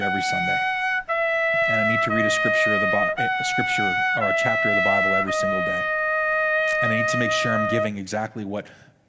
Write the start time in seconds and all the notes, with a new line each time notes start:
0.00 F#5
1.08 E5
2.09 D#5
3.16 F#5
4.20 E5
5.26 D#5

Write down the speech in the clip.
every Sunday. And I need to read a scripture, of the, eh, a scripture or a chapter of the Bible every single day. And I need to make sure I'm giving exactly what